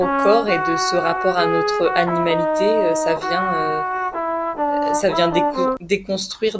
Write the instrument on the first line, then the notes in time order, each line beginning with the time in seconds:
trombone
0.01 C#4
0.47 F#4
1.37 G#4
1.84 F#4
2.07 E4
2.28 D#4
3.21 F#4
4.13 E4
4.57 D4
5.10 E4
5.31 D4
5.54 C4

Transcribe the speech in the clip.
au corps et de ce rapport à notre animalité, ça vient, euh, ça vient déconstruire